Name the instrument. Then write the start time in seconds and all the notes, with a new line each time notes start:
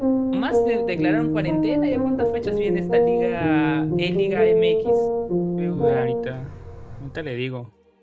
tuba
0.00 C4
0.50 A#3
0.94 D#3
1.46 D#4
1.68 D4
1.94 C4
2.18 A#3
2.44 G#3
2.66 F3
2.89 A#3
3.40 D#3
3.90 F3
4.13 G3
4.35 A3
4.84 A#3
5.29 F3
5.80 A#3